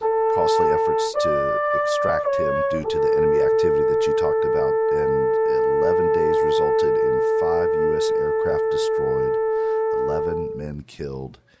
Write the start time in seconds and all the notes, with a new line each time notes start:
0.01 A4
1.14 D5
2.24 C#5
2.83 A4